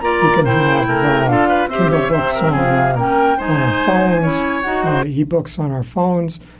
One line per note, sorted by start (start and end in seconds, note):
0.00 0.84 A#3
0.00 0.44 F4
0.00 0.44 D5
0.00 0.42 A#5
0.44 1.28 E4
0.44 0.86 C5
0.44 1.26 G5
0.87 1.26 A3
0.87 1.30 A#4
1.26 1.67 D4
1.26 1.70 F4
1.26 1.48 A4
1.26 1.68 F5
1.48 1.69 B4
1.67 2.09 C4
1.67 2.12 G4
1.67 1.90 C5
1.67 2.53 E5
1.91 2.12 C#5
2.12 2.53 C3
2.12 2.96 C4
2.12 2.33 C5
2.34 2.52 A#4
2.52 2.94 F3
2.52 2.94 G#4
2.52 2.97 F5
2.94 3.36 A#3
2.94 3.38 C#4
2.94 3.37 A#4
2.94 3.40 G5
3.37 4.20 G#3
3.37 4.22 D#4
3.37 4.21 C5
3.37 4.61 G#5
4.20 4.62 C#4
4.20 4.63 E4
4.20 4.84 C#5
4.61 5.03 D#4
4.61 5.03 F#4
4.61 5.03 F#5
4.84 5.03 C5